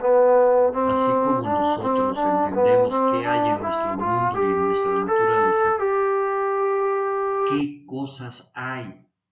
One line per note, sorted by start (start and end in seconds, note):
0.00 0.72 B3
0.73 1.43 C4
1.43 1.79 D4
1.82 2.14 C4
2.14 2.50 D4
2.54 2.89 B3
2.89 3.23 C4
3.23 3.59 D4
3.62 3.98 E4
3.99 4.34 F4
4.34 5.06 G4
5.07 5.79 A4
5.79 7.60 G4